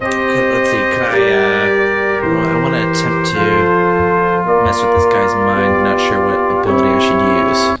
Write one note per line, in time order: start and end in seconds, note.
0.00 1.09 C4
0.00 3.33 G4
0.00 1.12 C5
0.00 1.10 D#5
1.10 2.22 G3
1.10 3.34 A#4
1.10 2.21 D5
2.21 3.34 E3
2.21 4.44 C5
3.33 4.44 F3
3.33 6.66 F4
3.33 4.46 A4
4.44 5.53 A#3
4.44 5.54 A#4
4.44 6.65 D5
5.53 6.65 B3
5.53 7.76 G4
6.65 7.76 C4
6.65 7.76 E4
6.65 7.76 C#5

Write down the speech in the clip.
Could, let's see. Could I? Uh, oh, I want to attempt to mess with this guy's mind. Not sure what ability I should use.